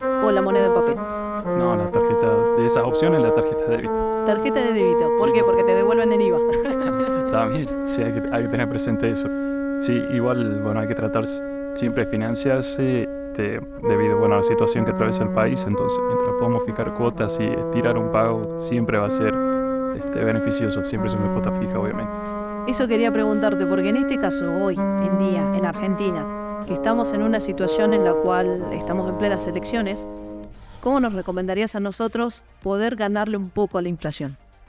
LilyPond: \new Staff \with { instrumentName = "bassoon" } { \time 4/4 \tempo 4 = 63 c'8 ais8 gis8 f8 ais4 dis4 | a4 ais2 c'4 | cis'1~ | cis'2~ cis'8 ais4 fis8~ |
fis8 b4 gis8 e2 | c'4 cis'4 fis4 gis4 | cis'2 g4 gis4 | cis4 dis4 gis,2 | }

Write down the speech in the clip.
o la moneda en papel? No, la tarjeta, de esas opciones, la tarjeta de débito. Tarjeta de débito. ¿Por Sí, qué? no, Porque te devuelven el IVA. También, sí, hay que, hay que tener presente eso. Sí, igual, bueno, hay que tratar siempre de financiarse este, debido, bueno, a la situación que atraviesa el país. Entonces, mientras podamos fijar cuotas y estirar un pago, siempre va a ser este, beneficioso. Siempre es una cuota fija, obviamente. Eso quería preguntarte, porque en este caso, hoy en día, en Argentina, que estamos en una situación en la cual estamos en plenas elecciones, ¿cómo nos recomendarías a nosotros poder ganarle un poco a la inflación?